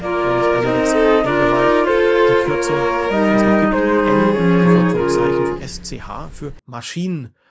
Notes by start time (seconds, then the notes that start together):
0.00 A#3 F4 A#4 D5
0.61 C4 D#4 D#5
0.93 A4
1.24 D4 F4 A#4 D5
1.56 D#4
1.84 F4 A4 C5
2.45 A#3 A#4 C#5
3.09 G3 D#4 D#5
3.72 G#3 G#4 C5
4.04 G3
4.32 F3 C#4 C#5
4.62 D#4
4.94 C#3 F4 A#4